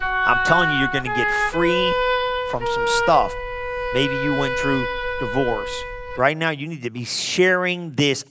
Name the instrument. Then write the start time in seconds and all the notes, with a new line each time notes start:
oboe
0.00 F#4
1.05 G#4
1.52 B4
2.60 A#4
3.12 B4